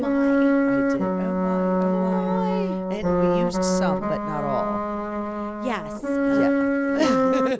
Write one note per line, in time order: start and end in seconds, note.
0.00 0.98 C#4
0.98 2.98 F#3
3.01 3.51 F3
3.52 4.00 F#3
4.00 6.00 G#3
6.01 7.00 C#4
7.00 7.50 C4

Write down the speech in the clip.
my. I did. Oh my, oh, Oh my. my. And we used some, but not all. Yes. uh, yeah. Yeah.